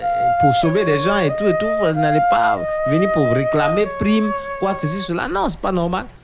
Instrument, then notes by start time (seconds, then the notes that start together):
flute
0.00 F5
0.63 C#5
1.27 D#5
1.94 F5
2.56 D#5
3.83 C#5